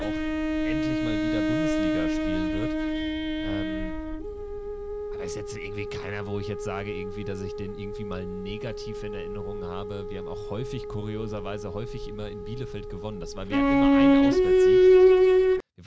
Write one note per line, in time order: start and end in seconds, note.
0.00 4.19 D#4
4.19 13.49 G#4
13.51 14.32 C#4
14.32 15.58 F#4